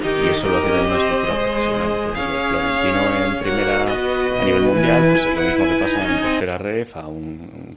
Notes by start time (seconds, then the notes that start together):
0.00 D#3 D#4 G4 D#5
0.42 D#4 G4 A#4
0.66 C#4
0.87 C4 C5
1.28 G#3 G#4
2.14 C#4 C#5 F5
3.43 A#3 F#4 F#5
3.86 B3 B4 D#5
4.30 B2
4.71 E3 E4 G#5
5.16 E4
5.36 F#5
5.58 G#5
5.81 D#4
6.00 C#4 D#4 D#5
6.22 C4